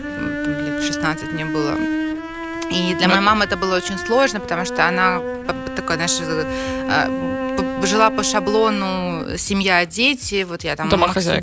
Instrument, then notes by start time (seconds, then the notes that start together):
cello
0.00 D4
1.09 D#4
2.16 E4
3.29 F4
4.35 B3
5.44 C4